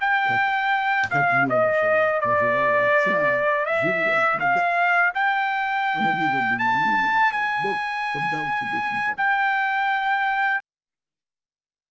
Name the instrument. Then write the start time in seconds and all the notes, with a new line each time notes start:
trumpet
0.00 G5
1.10 F5
1.49 D#5
2.21 D5
3.65 E5
4.39 F5
5.14 G5
6.59 A5
7.32 G#5
9.17 G5